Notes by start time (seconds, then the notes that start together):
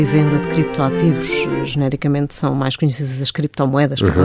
0.00 G3 D4 G4 A#4
0.26 F3
0.43 E3 C4
0.66 C3
0.85 F3 A4
1.06 E3 G4
1.27 D3 F4 A4
1.48 C3 E4 A#4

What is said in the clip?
e venda de criptoativos. Genericamente são mais conhecidas as criptomoedas, como uhum.